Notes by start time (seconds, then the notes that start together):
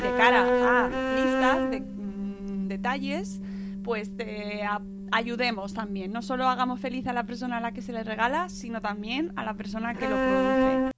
0.00 B3
0.91 C4
1.77 G3
10.00 C4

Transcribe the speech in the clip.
de cara a listas de mm, detalles, pues te ayudemos también. No solo hagamos feliz a la persona a la que se le regala, sino también a la persona que lo produce,